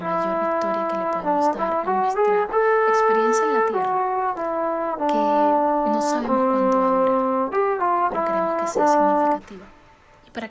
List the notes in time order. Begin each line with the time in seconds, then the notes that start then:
0.00 E4
1.23 D4
1.58 E4
1.86 F#4
2.15 G#4
2.52 A4
3.73 F#4
4.36 E4
4.98 D4
6.27 C4
7.51 G4
7.79 F4
8.13 E4
8.78 D4